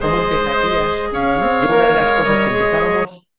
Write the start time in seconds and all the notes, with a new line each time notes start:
0.00 G#3 G#4 C5 D#5
1.11 C#4 C#5 F5
1.40 C4
1.68 A#3 A#4
1.98 G#3
2.23 G3 D#5
2.50 G#3 G#4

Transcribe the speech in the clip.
¿cómo empezarías? Yo una de las cosas que empezábamos